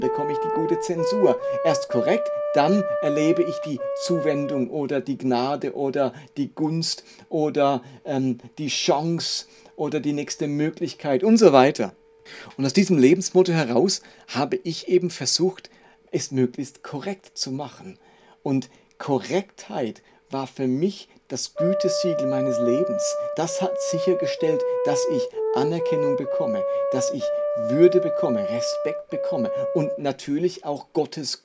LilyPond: \new Staff \with { instrumentName = "horn" } { \time 4/4 \tempo 4 = 64 a'4 b'8 cis''8 d''2 | cis''4 a'2.~ | a'1~ | a'1~ |
a'1~ | a'2. d''4~ | d''4 cis''4 b'4 a'8 b'8 | cis''4 d''2 cis''4 | }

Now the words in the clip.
bekomme ich die gute Zensur. Erst korrekt, dann erlebe ich die Zuwendung oder die Gnade oder die Gunst oder ähm, die Chance oder die nächste Möglichkeit und so weiter. Und aus diesem Lebensmotto heraus habe ich eben versucht, es möglichst korrekt zu machen. Und Korrektheit war für mich das Gütesiegel meines Lebens. Das hat sichergestellt, dass ich Anerkennung bekomme, dass ich Würde bekomme, Respekt bekomme und natürlich auch Gottes